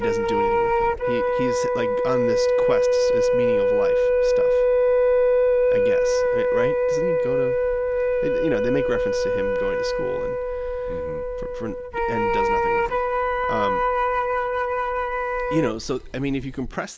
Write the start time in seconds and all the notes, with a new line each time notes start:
0.00 A#4
0.98 B4
11.93 A#4
12.89 B4